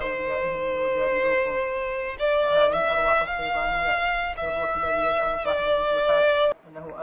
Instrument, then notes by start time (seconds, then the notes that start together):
violin
0.00 C5
2.19 D5
2.73 E5
3.26 F5
4.36 E5
5.45 D5